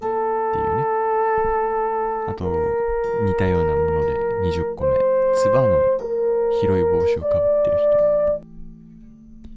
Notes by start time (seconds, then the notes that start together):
0.01 A4
2.41 A#4
4.79 C5
6.01 A#4
7.21 D5